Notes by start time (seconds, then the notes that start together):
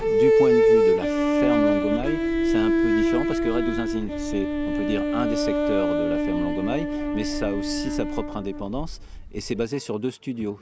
0.00 A4
1.00 D4
2.04 E4
4.06 D4